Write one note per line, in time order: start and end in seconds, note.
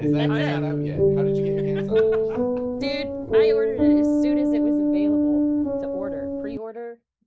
0.00 0.94 D3
0.97 1.90 G3
1.90 2.35 A3
2.35 2.81 B3
2.81 3.28 C#4
3.30 3.77 A3
3.78 5.63 D4
5.63 6.57 C#4